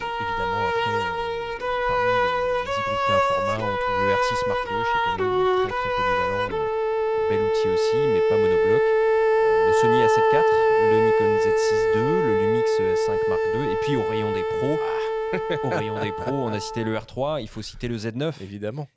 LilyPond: \new Staff \with { instrumentName = "violin" } { \time 4/4 \tempo 4 = 113 ais'2. b'4~ | b'4 cis''4.~ cis''16 b'4~ b'16~ | b'8. ais'4 fis'4 b'4~ b'16~ | b'16 a'2.~ a'8.~ |
a'1~ | a'1~ | a'1~ | a'1 | }